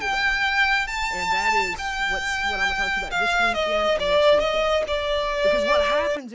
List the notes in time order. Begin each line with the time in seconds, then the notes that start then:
0.00 G5
0.87 A5
1.78 G5
3.10 F5
3.53 D#5
3.99 D5
4.39 D#5
4.87 D5